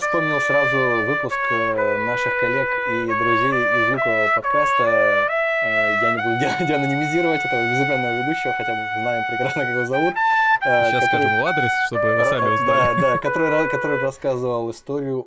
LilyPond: \new Staff \with { instrumentName = "trumpet" } { \time 4/4 \tempo 4 = 136 d''2. cis''4 | b'2. cis''4 | d''4 e''4 cis''4 d''4 | e''2 fis''2~ |
fis''1~ | fis''2~ fis''8 g''8 a''4 | g''2 fis''4 d''4 | cis''2 b'2 | }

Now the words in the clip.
вспомнил сразу выпуск э, наших коллег и друзей из Лукового подкаста э, я не буду деанонимизировать этого безымянного ведущего, хотя мы знаем прекрасно, как его зовут. Э, Сейчас который... скажем его адрес, чтобы вы сами узнали. Да, да, который, который рассказывал историю